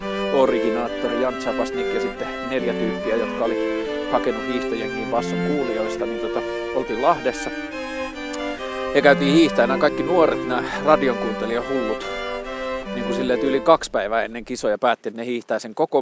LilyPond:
<<
  \new Staff \with { instrumentName = "violin" } { \time 4/4 \tempo 4 = 140 d''4 c''4 d''4 e''4 | f''4 e''4 d''2 | c''4 d''4 e''4 g''4 | f''2 d''2 |
g''2 gis''4 g''8 f''8 | dis''4 d''4. c''4.~ | c''4 d''2 e''4 | f''4 e''4 d''4 c''4 | }
  \new Staff \with { instrumentName = "violin" } { \time 4/4 b'4 a'4 g'2~ | g'2 a'4 b'4 | a'4. g'2~ g'8 | a'4 c''4 ais'2~ |
ais'2 c''4 d''4 | c''2 b'4 g'4~ | g'4 b'2 c''4 | d''4 c''4 b'4 a'4 | }
  \new Staff \with { instrumentName = "viola" } { \time 4/4 g'4 e'4 d'4 c'4 | g4 c'2 b4 | e'4 d'4 c'2~ | c'4 f'2. |
dis'2. d'4 | g'4 gis'4 g'8 f'8 e'4~ | e'4 g'2.~ | g'2~ g'8 f'8 e'4 | }
  \new Staff \with { instrumentName = "cello" } { \time 4/4 g4 a4 b4 c'4 | b4 c'4 fis4 gis4 | a4 b4 c'4 c4 | f4 a4 ais2 |
dis'4 d'4 c'4 b4 | c'4 f4 g4 c4~ | c4 g2 c'4 | b4 c'4 g4 a4 | }
>>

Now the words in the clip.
originaattori Jan Zapasnik ja sitten neljä tyyppiä, jotka oli hakenut hiihtojengiin basson kuulijoista, niin tota, oltiin Lahdessa. Ja käytiin hiihtämään nämä kaikki nuoret, nämä radion hullut, niin kuin silleen, että yli kaksi päivää ennen kisoja päätti, että ne hiihtää sen koko